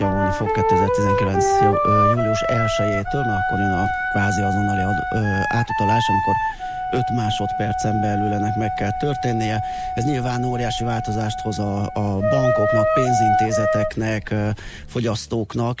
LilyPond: \new Staff \with { instrumentName = "flute" } { \time 4/4 \tempo 4 = 138 d'4 a'4 b'4 g'4 | d''4 e''2 fis''4~ | fis''1 | gis''4 a''2 fis''4~ |
fis''1~ | fis''1~ | fis''1 | dis''2 fis''4 dis''4 | }